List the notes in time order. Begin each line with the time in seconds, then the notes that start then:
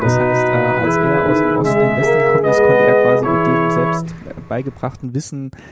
0.00 B2 D#4 F#4 B4
0.79 E3 E4 G#4
1.25 D#3
1.62 C#3 G#3 E5
2.03 A#3
2.42 G#3 B3 D#5
3.22 E3 E4 C#5